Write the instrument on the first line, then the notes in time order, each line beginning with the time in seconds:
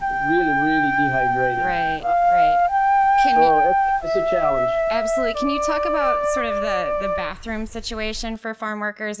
flute
0.00 G5
2.01 F5
2.67 G5
4.00 E5
5.34 D5